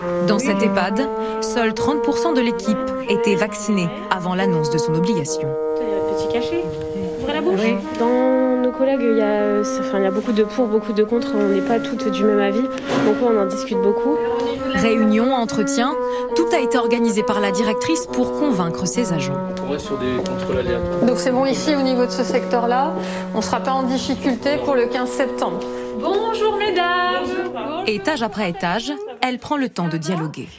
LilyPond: \new Staff \with { instrumentName = "bassoon" } { \time 4/4 \tempo 4 = 69 f8 g8 a4 ais4 c'8 ais8 | gis4 ais4 dis2~ | dis8. g16 dis'4~ dis'16 cis'8 c'4 gis16~ | gis8. cis'4 c'4 cis'8 c'8 ais16~ |
ais8. c'4 cis'8 b8 ais4 b16~ | b8. b,4 fis4 gis8 fis8 f16~ | f8. fis2.~ fis16 | b,1 | }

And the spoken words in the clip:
Dans cette EHPAD, seuls 30% de l'équipe était vaccinée avant l'annonce de son obligation. Petit cachet. Ouvrez la bouche. Dans nos collègues, il y, a, enfin, il y a beaucoup de pour, beaucoup de contre. On n'est pas toutes du même avis. Donc on en discute beaucoup. Réunion, entretien, tout a été organisé par la directrice pour convaincre ses agents. On sur des contrôles aléatoires. Donc c'est bon ici au niveau de ce secteur-là. On ne sera pas en difficulté pour le 15 septembre. Bonjour mesdames. Bonjour. Étage après étage, elle prend le temps de dialoguer.